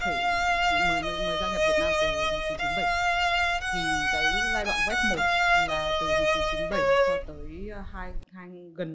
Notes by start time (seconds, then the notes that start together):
0.00 F5
1.02 D#5
2.58 F5
3.60 F#5
4.65 G#5
4.90 F#5
5.17 F5
5.68 D#5
6.71 C#5